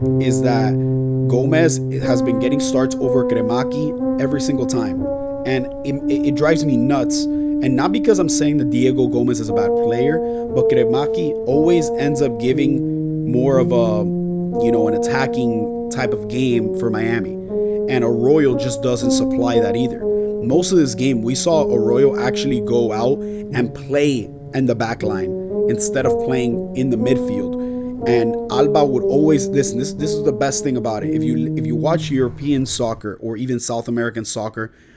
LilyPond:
\new Staff \with { instrumentName = "tuba" } { \time 4/4 \tempo 4 = 60 c2 c'4 b4 | c'4 cis'4 d'2~ | d'4. ais4 a4 ais8~ | ais8 dis4 f4 ais4. |
gis8 fis4 gis4 cis'8 c'8 ais8 | gis8 fis4 gis2 cis8~ | cis4 fis8 gis8 ais8 fis8 b4 | ais8 gis8 g4 gis4 dis4 | }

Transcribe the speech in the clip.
is that Gomez has been getting starts over Cremaschi every single time, and it, it drives me nuts and not because I'm saying that Diego Gomez is a bad player, but Cremaschi always ends up giving more of a, you know, an attacking type of game for Miami. And Arroyo just doesn't supply that either. Most of this game, we saw Arroyo actually go out and play in the back line instead of playing in the midfield. And Alba would always listen. This this is the best thing about it. If you if you watch European soccer or even South American soccer,